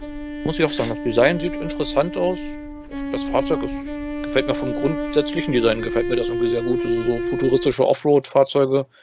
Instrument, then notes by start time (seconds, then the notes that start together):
viola
0.00 D4
2.89 C#4
3.85 D4
5.78 F4